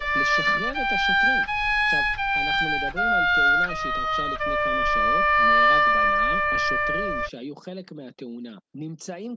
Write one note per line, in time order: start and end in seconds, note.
0.00 0.73 D5
0.74 1.47 G5
1.47 2.17 G#5
2.17 2.90 G5
2.96 3.68 F5
3.68 4.39 D#5
4.39 7.29 D5